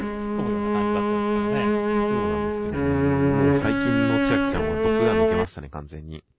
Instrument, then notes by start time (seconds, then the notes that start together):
cello
0.00 G#3
2.73 C#3
3.62 C#4
4.57 A3